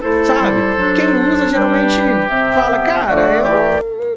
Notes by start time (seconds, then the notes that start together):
0.00 A3 E4 A4 C5
0.39 G3
0.76 F#3 D4
1.53 G3 G4 B4
2.28 C3 C4 E5
2.68 B3
3.04 D3 A3 F#4 D5
3.42 E3 G4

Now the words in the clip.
sabe? Quem usa geralmente fala, cara, eu não